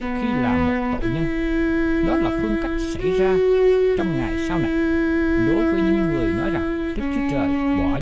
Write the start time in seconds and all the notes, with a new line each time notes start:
0.00 B3
1.01 E4
2.99 F#4
3.98 E4
6.99 C#4